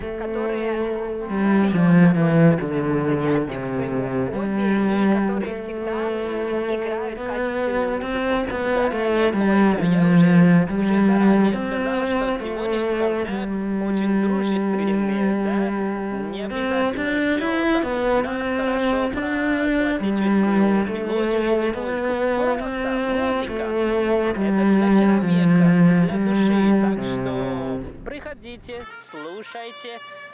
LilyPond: \new Staff \with { instrumentName = "cello" } { \time 4/4 \tempo 4 = 69 a4. g8 f8 e8 d4 | c4 g4~ g16 a4.~ a16~ | a16 b4 c'8 b8 a8 g8 f8.~ | f16 g4 c'4 a4 g8.~ |
g2. c'8 d'8 | e'8 b8 c'4 d'4 g4 | a4 b4 c'4 a4 | g4 f4 g4 c4 | }